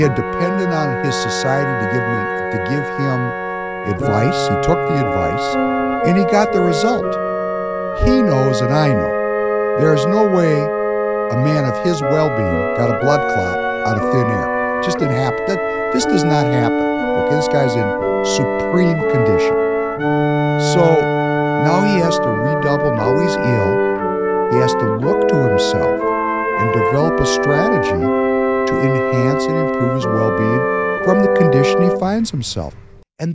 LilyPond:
<<
  \new Staff \with { instrumentName = "trumpet" } { \time 4/4 \tempo 4 = 60 cis''1 | f''2. dis''4~ | dis''1 | e''4 fis''4 d''4 e''4 |
fis''2 e''2 | fis''2 d''4 b'4 | a'4 b'4 c''4 d''4 | e''2 d''2 | }
  \new Staff \with { instrumentName = "horn" } { \time 4/4 ais'1 | cis''1 | c''1 | cis''2 b'4 a'4~ |
a'4 b'2 a'4~ | a'2. g'4 | a'4 e'4. a'8 g'4~ | g'2 a'4 g'4 | }
  \new Staff \with { instrumentName = "trombone" } { \time 4/4 fis'1 | gis'2 ais'2 | gis'1~ | gis'4 fis'2 e'4 |
d'2. cis'4 | d'1~ | d'8 c'8 b4 a8 f'8 e'8 d'8 | c'2. b4 | }
  \new Staff \with { instrumentName = "tuba" } { \time 4/4 fis1 | cis4 cis'8 c'8 ais8 gis8 fis4 | gis1 | cis'8 b8 ais4 b4 cis'4 |
d'4 b4 g4 a4 | d2 fis4 g4 | fis4 gis4 a4 b4 | c'2 fis4 g4 | }
>>